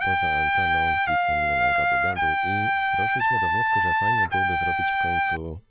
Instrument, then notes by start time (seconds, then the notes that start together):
trumpet
0.00 G5
1.07 F5
2.15 G5
3.19 A5
4.31 G5